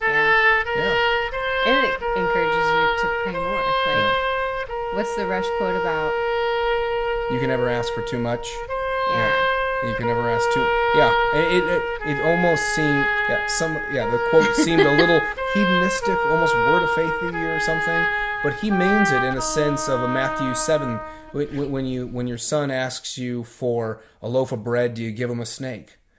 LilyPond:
\new Staff \with { instrumentName = "oboe" } { \time 4/4 \tempo 4 = 90 a'4 ais'4 c''4 ais'4~ | ais'4 c''2 ais'4~ | ais'1~ | ais'4 c''2 ais'4~ |
ais'2 gis'2~ | gis'4 ais'4 gis'4 c''4 | ais'2 gis'2 | g'4 dis'2. | }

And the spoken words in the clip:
Yeah. Yeah. And it encourages you to pray more. Like, Yeah. what's the rush quote about? You can never ask for too much. Yeah. You can never ask too. Yeah, it it, it almost seemed yeah some yeah the quote seemed a little hedonistic, almost word of faithy or something. But he means it in a sense of a Matthew seven when when you when your son asks you for a loaf of bread, do you give him a snake?